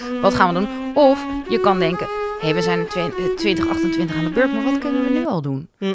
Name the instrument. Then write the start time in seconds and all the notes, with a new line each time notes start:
viola
0.00 B3
0.47 C4
0.95 C#4
1.46 F#4
1.92 G#4
2.39 A4
2.88 G#4
3.11 F#4
3.38 E4
4.08 D#4
4.32 C#4
4.80 B3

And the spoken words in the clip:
wat gaan we doen? Of je kan denken, hé, hey, we zijn in twee- eh, 2028 aan de beurt, maar wat kunnen we nu al doen?